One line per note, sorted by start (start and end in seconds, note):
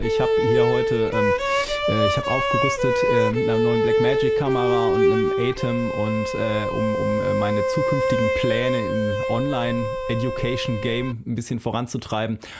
0.02 1.11 A4
1.11 1.38 B4
1.38 1.66 C#5
1.67 2.23 D5
2.23 2.77 C#5
2.77 3.33 B4
3.33 4.44 A4
4.44 5.56 G4
5.57 11.12 C5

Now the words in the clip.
Ich habe hier heute, ähm, äh, ich habe aufgerüstet äh, mit einer neuen Blackmagic Kamera und einem Atem und äh, um, um äh, meine zukünftigen Pläne im Online Education Game ein bisschen voranzutreiben.